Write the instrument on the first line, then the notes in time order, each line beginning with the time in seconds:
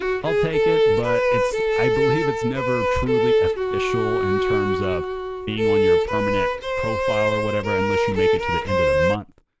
violin
0.00 F#4
0.25 G#4
0.52 A4
1.03 B4
1.51 A4
2.55 B4
3.06 A4
3.55 F#4
5.57 A4
6.07 B4
6.61 C5
7.63 A#4
8.15 A4
8.39 A#4
8.67 C5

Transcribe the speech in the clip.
I'll take it, but it's I believe it's never truly official in terms of being on your permanent profile or whatever unless you make it to the end of the month